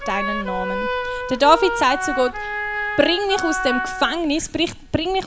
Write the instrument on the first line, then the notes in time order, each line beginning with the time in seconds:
oboe
0.00 C#5
0.45 B4
1.42 A#4
1.85 F#4
2.32 G#4
3.29 F#4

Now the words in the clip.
deinen Namen. Der David sagt zu Gott, bring mich aus dem Gefängnis, bring mich